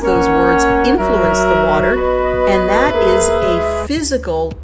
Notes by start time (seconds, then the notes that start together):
0.00 A#3 C#4 C#5 F#5
0.97 F#3 F#4 A#4 E5
1.93 B3 B4 D#5
2.88 A#3 G#4 E5
3.40 G#3